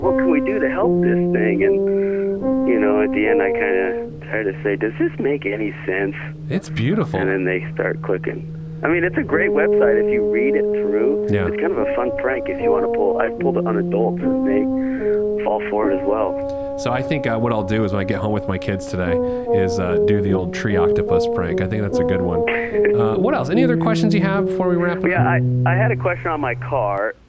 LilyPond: \new Staff \with { instrumentName = "tuba" } { \time 4/4 \tempo 4 = 74 c'4 f4 g4 c'4 | ais4 dis2.~ | dis2.~ dis8 gis8~ | gis2~ gis8 cis'4 ais8~ |
ais8 f4 c'4 gis4 cis'8~ | cis'2.~ cis'8 b8 | ais8 gis8 fis8 gis8 ais8 fis8 b8 ais8 | gis8 fis8 e4 fis4 b,4 | }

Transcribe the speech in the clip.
what can we do to help this thing? And you know, at the end, I kind of try to say, does this make any sense? It's beautiful. and then they start clicking. I mean, it's a great website if you read it through. Yeah. It's kind of a fun prank if you want to pull. I've pulled it on adults, and they fall for it as well. So I think uh, what I'll do is when I get home with my kids today is uh, do the old tree octopus prank. I think that's a good one. Uh, what else? Any other questions you have before we wrap it Yeah, up? I, I had a question on my car.